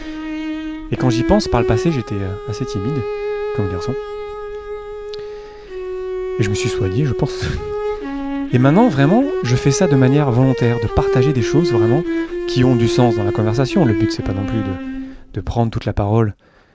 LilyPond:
\new Staff \with { instrumentName = "viola" } { \time 4/4 \tempo 4 = 127 dis'2 e'4 fis'4 | gis'1~ | gis'1 | fis'1 |
gis'4 cis'4 dis'4 f'8 fis'8 | gis'2 ais'4 g'4 | f'4. e'8 f'2~ | f'4 e'4 c'2 | }